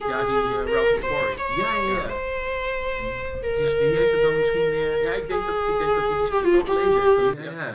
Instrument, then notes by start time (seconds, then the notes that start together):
viola
0.00 G#4
0.67 A#4
1.02 C5
1.38 C#5
2.08 C5
3.42 A#4
5.30 G#4
6.32 G4
6.44 F4
6.67 G4